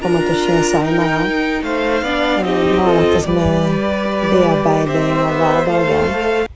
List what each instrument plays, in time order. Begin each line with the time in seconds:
0.00 cello D4, viola F4, violin A#4 A#5
0.81 cello D#4, viola D#4, violin G5
1.62 cello A3, violin C5 F5
2.02 cello B3, viola D4, violin D5
2.40 cello C4, viola D#4, violin G4 D#5
2.83 viola F4, violin A4
3.24 cello G3, viola G4, violin B4 D5
4.84 cello C4, violin C5 E5
5.28 cello B3
5.66 cello A3, viola A4, violin F5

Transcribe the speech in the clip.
kommer til å skje seinere. Eh, du har dette som er bearbeiding av hverdagen.